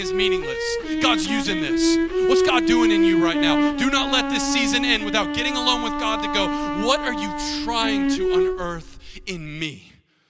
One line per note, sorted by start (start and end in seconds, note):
0.00 0.41 F#4
0.42 0.83 A#4
0.83 1.24 D#4
1.26 1.45 C#4
1.45 1.66 D#4
1.67 2.08 E4
2.10 2.50 F#4
2.50 3.32 E4
3.32 3.73 D4
3.73 4.97 C#4
4.99 7.79 D4
7.80 8.17 C#4
8.17 8.58 F#4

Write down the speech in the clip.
is meaningless. God's using this. What's God doing in you right now? Do not let this season end without getting alone with God to go, what are you trying to unearth in me?